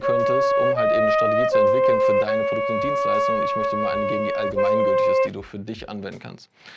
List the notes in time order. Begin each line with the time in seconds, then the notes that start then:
0.00 C#5
0.75 D#5
1.51 C5
2.25 C#5
4.55 C5